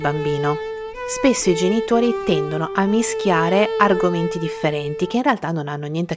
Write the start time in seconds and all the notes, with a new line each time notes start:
0.00 A4
0.93 B4
1.43 A4
1.91 G4
2.84 A4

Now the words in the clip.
bambino. Spesso i genitori tendono a mischiare argomenti differenti che in realtà non hanno niente a